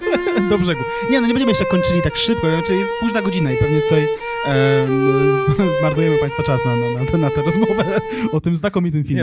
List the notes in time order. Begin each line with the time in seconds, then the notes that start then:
0.00 F4
0.72 A#4
1.40 C5
2.08 A#4
3.47 A4
4.19 A#4
4.53 A4
4.86 G4
5.60 C5
5.94 A4
6.28 A#4
6.98 A4